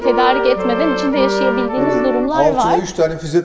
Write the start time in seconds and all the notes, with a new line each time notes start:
0.00 A#3 F4 A#4 D5
0.29 G4
0.54 F#3 A4 C5
1.11 G3 G4 A#4
1.68 F#4 A4
1.75 D4